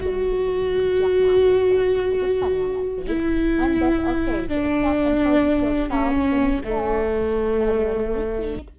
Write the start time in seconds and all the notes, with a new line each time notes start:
0.00 F#4
3.07 E4
4.48 D4
5.90 C#4
6.64 A3